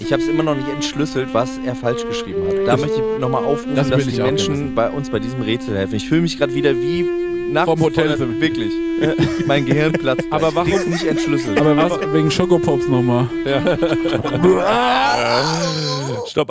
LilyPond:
\new Staff \with { instrumentName = "viola" } { \time 4/4 \tempo 4 = 131 e'4 d'4 c'2 | ais4 g4 a4 ais4 | c'4 g4 c'2~ | c'2 f'2~ |
f'4 e'2.~ | e'2. f'4 | e'4 d'4 g'4 f'4~ | f'4 e'8 d'8 e'4 d'4 | }